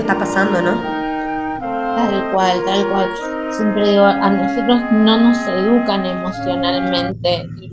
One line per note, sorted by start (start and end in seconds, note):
0.00 0.79 D4
0.00 0.83 F4
0.00 1.59 A#4
0.00 0.82 A#5
0.80 1.59 D#4
0.80 1.57 D#4
0.80 1.60 G5
1.57 2.39 A3
1.57 2.36 C4
1.57 2.37 C5
1.57 1.98 F5
1.98 2.38 D#5
2.37 3.18 A#3
2.37 3.16 F4
2.37 3.56 A#4
2.37 3.18 C#5
3.18 3.95 C4
3.18 3.94 D#4
3.18 3.97 D#5
3.57 6.72 G#4
3.94 4.73 C#4
3.94 4.74 C#4
3.94 4.75 F5
4.75 6.35 G#3
4.75 6.35 C4
4.75 6.32 D#5
6.32 7.12 C#4
6.32 7.11 F5
6.72 7.12 G4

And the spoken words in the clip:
está pasando, ¿no? Tal cual, tal cual. Siempre digo, a nosotros no nos educan emocionalmente